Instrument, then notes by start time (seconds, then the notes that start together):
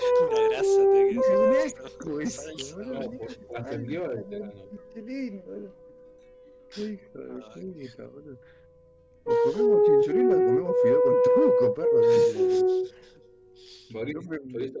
horn
0.00 B4
0.28 A4
0.58 G4
1.16 C5
1.68 B4
9.26 A#4
9.55 G#4
10.08 F#4
10.65 B4
11.81 A#4
12.35 F#4